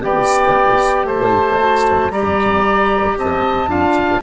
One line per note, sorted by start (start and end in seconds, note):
0.00 1.04 B3
0.00 1.58 G4
0.00 1.06 D5
0.00 1.07 G5
1.04 2.09 A3
1.04 2.11 C5
1.04 2.10 A5
1.58 2.10 F#4
2.10 3.15 G3
2.10 3.68 G4
2.10 3.18 D5
2.10 3.15 A#5
3.17 3.67 C4
3.17 3.70 D#5
3.17 4.21 A5
3.67 4.20 D4
3.67 4.20 F4
3.67 4.21 F5